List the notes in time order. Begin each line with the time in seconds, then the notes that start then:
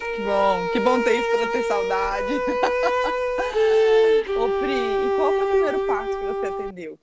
0.00 A#4
2.11 B4
3.53 A4
4.26 G4